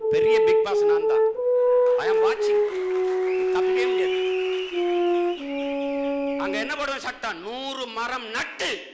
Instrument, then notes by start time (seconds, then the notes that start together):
horn
0.00 A4
0.67 G#4
1.00 A4
1.35 B4
2.02 A4
2.36 G#4
2.69 F#4
4.71 F4
5.37 C#4